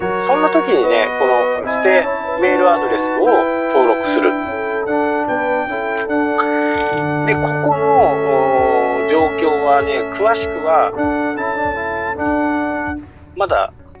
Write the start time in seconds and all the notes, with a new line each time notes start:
0.00 F#3 F#4 A#4 C#5
0.81 B3 B4 D#5
1.63 C4 E4 D#5 G#5
1.85 D#4
2.01 C#4 E4 C#5 A5
2.25 B4
2.41 D4 F#4
2.85 D#4
3.25 E4 G5
4.04 D4
4.45 C#4 A4
4.85 D4 F#5
5.27 B3 B4 G5
5.66 C#4 E4 A4
6.07 D4 F#5
6.91 D3
7.68 A3 C#4 E5
10.95 D4 F#5
11.36 C#4 E4 A5
11.55 D4
11.75 E4
12.15 D4 F#5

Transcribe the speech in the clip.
そんな時にね、この捨てメールアドレスを登録する。で、ここの状況はね、詳しくは、まだ